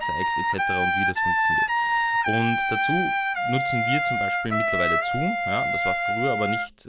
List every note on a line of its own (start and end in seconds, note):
0.00 0.56 A#5
0.57 1.13 G5
1.15 1.68 A5
1.68 2.23 A#5
2.23 3.35 G5
3.35 4.46 F5
4.50 5.01 E5
5.01 6.68 F5